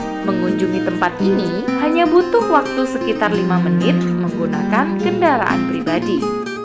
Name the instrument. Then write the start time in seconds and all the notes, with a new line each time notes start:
cello
0.00 D#4
1.08 B3
2.19 C4
3.25 F3
4.30 G3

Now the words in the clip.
Mengunjungi tempat ini hanya butuh waktu sekitar 5 menit menggunakan kendaraan pribadi.